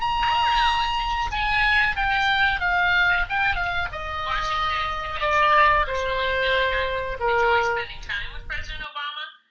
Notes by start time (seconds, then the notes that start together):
0.00 A#5
1.31 G#5
1.96 G5
2.60 F5
3.29 G5
3.55 F5
3.92 D#5
5.20 D5
5.87 C5
7.19 A#4